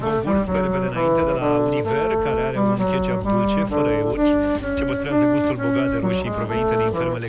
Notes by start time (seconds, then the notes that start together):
0.00 A3
0.25 G3
0.46 F#3
0.93 E3
1.39 D3
1.84 A3
2.54 G3
2.78 F#3
3.23 G3
3.69 D3
4.16 D4
4.60 C#4
5.10 D4
5.56 C#4
6.02 F#3
6.24 G#3
6.48 A3
6.92 E3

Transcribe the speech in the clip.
concurs pe repede înainte de la Univer, care are un ketchup dulce, fără euri, ce păstrează gustul bogat de roșii provenite din fermele